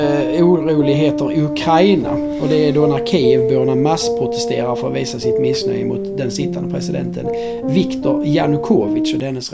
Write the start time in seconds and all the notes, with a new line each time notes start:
0.00 D#4
0.80 D4
1.60 D#4
2.03 D4
2.41 C4
2.78 A#3
3.20 A3
4.00 A#3
5.22 A3
5.60 G3
6.38 F3
7.23 A#3
7.61 C4
8.01 D4
8.43 A#3
8.80 D#4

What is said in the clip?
eh, oroligheter i Ukraina. Och det är då när Kievborna massprotesterar för att visa sitt missnöje mot den sittande presidenten Viktor Janukovic och dennes